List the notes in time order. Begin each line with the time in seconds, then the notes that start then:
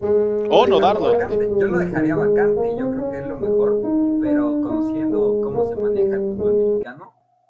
0.01 G#3
0.64 G3
0.85 G#3
1.03 A#3
1.29 G#3
1.50 G3
1.69 F3
1.91 D#3
2.15 G#3
2.56 A#3
2.77 C4
2.97 C#4
3.41 G#3
3.83 D#4
4.24 D4
4.69 D#4
5.10 G#3
5.54 A#3
5.75 G#3
5.95 G3
6.38 G#3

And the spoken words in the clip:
O no dejarlo darlo. vacante. Yo lo dejaría vacante, yo creo que es lo mejor, pero conociendo cómo se maneja el fútbol mexicano,